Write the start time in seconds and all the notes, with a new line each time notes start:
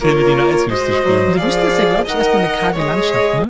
0.00 A#3 F4 A#4 C#5
0.68 G#3 F#4 C5 D#5
1.04 F#3
1.35 F3 G#4 D5 F5
2.04 D#3 A#4 D#5 F#5
2.71 G#3 C#5 D#5
2.78 G#4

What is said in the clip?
Filme, die in der Eiswüste spielen. Eine Wüste ist ja, glaube ich, erstmal eine karge Landschaft, ne?